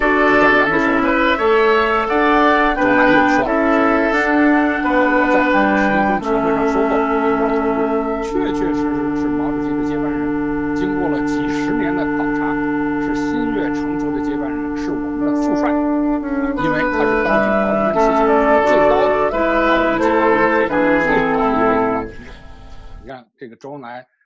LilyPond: <<
  \new Staff \with { instrumentName = "flute" } { \time 4/4 \tempo 4 = 87 d''4 e''2 fis''4 | g''4 e''4 fis''2 | g''4 e''2. | fis''1~ |
fis''1~ | fis''1~ | fis''4 e''4. d''4. | e''4 c''4 b'8 a'4. | }
  \new Staff \with { instrumentName = "oboe" } { \time 4/4 a'4. b'8 cis''4 d''4 | b'4 a'2 b'4~ | b'4 a'2.~ | a'1~ |
a'1~ | a'1 | b'2 a'2 | b'4 a'4 gis'4 e'4 | }
  \new Staff \with { instrumentName = "clarinet" } { \time 4/4 fis'4 e'4 a'2 | d'4 e'4 d'2~ | d'4 cis'2. | d'1~ |
d'1~ | d'1~ | d'2 cis'4 fis'4 | e'2 d'8 c'4. | }
  \new Staff \with { instrumentName = "bassoon" } { \time 4/4 d'4 cis'4 a4 d'4 | b4 cis'4 d'4 b4 | g4 a2. | d1~ |
d1~ | d2 d'4. cis'8 | b8 a8 g4 a4 d4 | gis4 a4 e4 a,4 | }
>>